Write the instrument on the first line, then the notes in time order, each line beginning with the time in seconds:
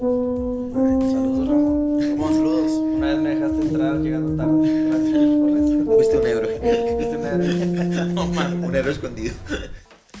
tuba
0.00 B3
0.74 C4
1.46 D4
2.20 D#4
3.67 D#3
4.41 D#4
5.12 D4
5.86 A3
6.62 A#3
7.30 F3